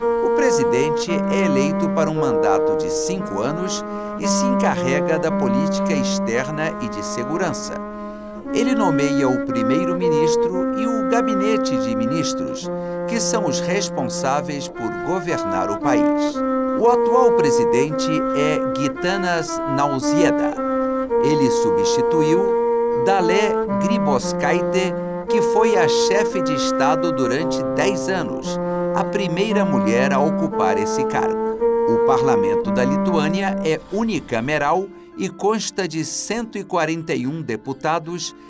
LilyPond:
\new Staff \with { instrumentName = "bassoon" } { \time 4/4 \tempo 4 = 57 ais4 g4 dis4 gis4 | g8 f8 g4 gis2 | cis'4 c'8 ais8 c'2 | f2 f'8 e'8 d'8 c'8 |
ais4 c'4 f'8 e'8 d'8 c'8 | ais2 a8 g8 f4 | ais4 c'4 c4 f4 | g4 a4 ais4 g4 | }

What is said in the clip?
O presidente é eleito para um mandato de cinco anos e se encarrega da política externa e de segurança. Ele nomeia o primeiro-ministro e o gabinete de ministros, que são os responsáveis por governar o país. O atual presidente é Gitanas Nausėda. Ele substituiu Dalé Grybauskaite, que foi a chefe de Estado durante 10 anos, a primeira mulher a ocupar esse cargo. O parlamento da Lituânia é unicameral e consta de 141 deputados